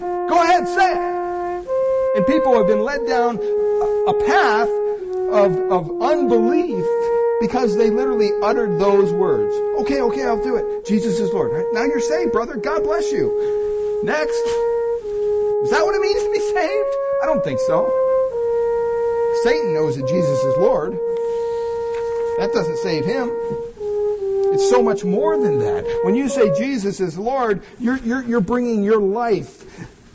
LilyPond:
\new Staff \with { instrumentName = "horn" } { \time 4/4 \tempo 4 = 72 f'2 c''4. ais'8 | gis'2 fis'4 f'4 | ais'4 gis'2.~ | gis'4 ais'2 gis'4~ |
gis'4 ais'4 gis'2 | cis''4 c''4 ais'2 | c''4 ais'2.~ | ais'8 gis'8 g'4 gis'4 ais'8 cis''8 | }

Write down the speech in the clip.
Go ahead, say it. And people have been led down a path of, of unbelief because they literally uttered those words. Okay, okay, I'll do it. Jesus is Lord. Now you're saved, brother. God bless you. Next. Is that what it means to be saved? I don't think so. Satan knows that Jesus is Lord. That doesn't save him. It's so much more than that. When you say Jesus is Lord, you're, you're, you're bringing your life,